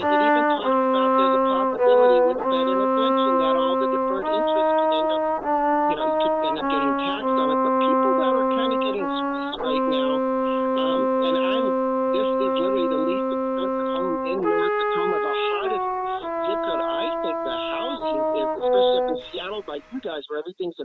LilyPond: \new Staff \with { instrumentName = "trombone" } { \time 4/4 \tempo 4 = 100 d'4 c'2 b4 | c'2. dis'4~ | dis'4 d'4 dis'4 cis'4 | c'2. cis'4 |
c'1~ | c'1 | gis'2 fis'4 e'4~ | e'2 dis'4 b4 | }